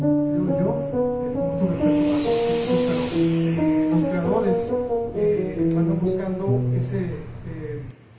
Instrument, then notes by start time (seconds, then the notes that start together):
tuba
0.00 D4
0.47 C#4
0.92 B3
1.34 C#4
1.79 D4
2.24 A#3
2.66 B3
3.12 E3
3.57 D#4
4.01 C#4
4.24 B3
4.45 A#3
4.69 B3
4.88 A#3
5.15 G#3
5.35 F#3
5.56 E3
6.03 F#3
6.46 B2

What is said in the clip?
Creo yo, es con mucho respeto para todos los críticos, pero eh, los creadores eh, van buscando ese, eh,